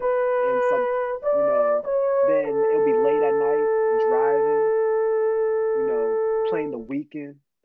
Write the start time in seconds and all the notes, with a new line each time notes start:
0.00 B4
1.22 D5
1.83 C#5
2.44 A4